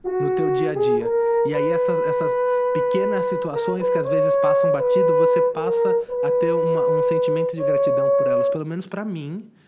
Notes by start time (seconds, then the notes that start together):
0.04 F#4
0.74 G#4
1.01 A#4
1.51 B4
3.53 A#4
3.79 B4
4.04 C#5
4.78 B4
5.54 A#4
6.08 B4
7.56 C#5